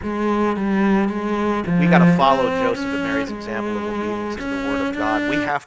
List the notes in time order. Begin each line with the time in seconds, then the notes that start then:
0.03 G#3
0.56 G3
1.09 G#3
1.66 F3
2.20 C4
2.75 C#4
3.27 G#3
4.39 C#4
4.94 D4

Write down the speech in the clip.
We got to follow Joseph and Mary's example of obedience to the Word of God. We have